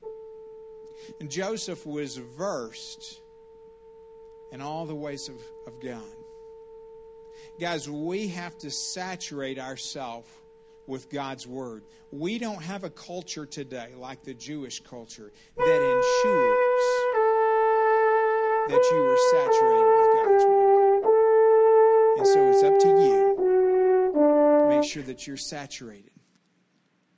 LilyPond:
\new Staff \with { instrumentName = "horn" } { \time 4/4 \tempo 4 = 77 a'1~ | a'1~ | a'1~ | a'1~ |
a'1 | b'2 a'2 | b'4 a'4 g'4 a'4~ | a'8 g'4. fis'4 d'4 | }